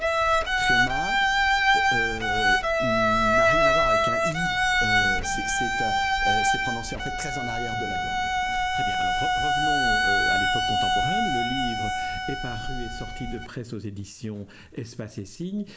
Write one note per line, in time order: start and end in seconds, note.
0.00 0.43 E5
0.46 0.89 F#5
0.89 2.19 G5
2.21 2.62 F#5
2.62 4.34 E5
4.34 5.21 F#5
5.23 6.96 G5
6.98 13.47 F#5